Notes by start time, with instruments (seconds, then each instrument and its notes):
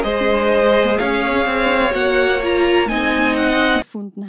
0.00 cello G#3, viola G#4, violin C5 D#5
0.97 cello C#4, violin C#5 F5
1.45 cello C4
1.90 cello A#3, viola F#4, violin F#5
2.42 viola F4, violin A#5
2.87 cello C4, viola D#4, violin D#5 G#5
3.36 violin F#5